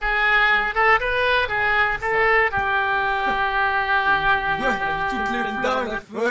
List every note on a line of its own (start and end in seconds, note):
0.01 0.74 G#4
0.74 0.99 A4
1.00 1.48 B4
1.48 1.98 G#4
2.01 2.51 A4
2.51 6.01 G4